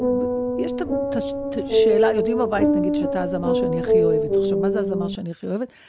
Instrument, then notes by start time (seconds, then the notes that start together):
tuba
0.00 B3
0.88 C#4
1.69 A3
2.58 D4
3.00 C#4
3.44 B3
3.86 A3
4.29 G3